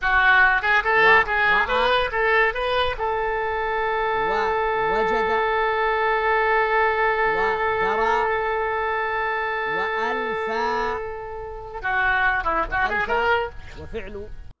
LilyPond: \new Staff \with { instrumentName = "oboe" } { \time 4/4 \tempo 4 = 142 fis'4. gis'8 a'4 gis'4 | b'4 a'4 b'4 a'4~ | a'1~ | a'1~ |
a'1~ | a'1~ | a'1 | fis'4. e'8 fis'8 gis'8 ais'4 | }